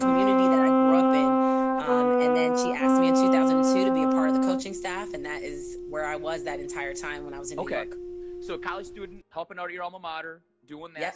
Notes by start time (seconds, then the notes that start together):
0.00 C4
1.84 B3
2.77 C4
4.62 F4